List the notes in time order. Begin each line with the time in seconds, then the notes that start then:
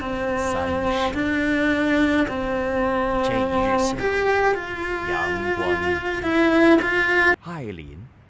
0.00 C4
1.14 D4
2.27 C4
3.98 G4
4.54 F4
6.22 E4
6.81 F4